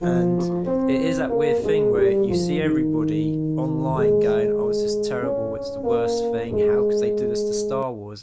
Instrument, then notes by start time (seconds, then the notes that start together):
tuba
0.01 F3
0.65 C4
1.29 A#3
1.63 G#3
1.96 G3
2.29 F3
2.61 D#3
3.96 G#3
5.22 C#4
5.83 A#3
6.51 G#3